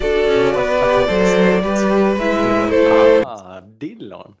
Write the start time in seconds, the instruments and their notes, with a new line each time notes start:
0.00 cello D4, viola F#4, violin A4 D5
0.27 cello C#4
0.52 cello B3, violin B4
0.81 viola G4
1.07 cello F#3, viola A4, violin C5
1.63 cello G3, viola G4, violin B4
2.16 cello G#3, viola E4, violin E5
2.68 cello A3, violin A4 C5